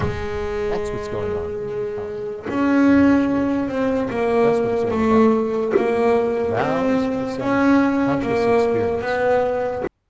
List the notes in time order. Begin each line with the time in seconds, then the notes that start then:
0.00 G#3
2.49 C#4
3.68 C4
4.10 A#3
4.91 A3
5.76 A#3
6.60 C4
7.40 C#4
8.22 A#3
9.01 B3